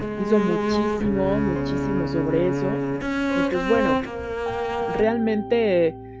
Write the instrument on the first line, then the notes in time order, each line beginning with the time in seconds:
cello
0.00 G#3
1.03 C#3
3.00 C#4
3.53 C4
4.05 A#3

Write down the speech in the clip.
Hizo muchísimo, muchísimo sobre eso. Y pues bueno, realmente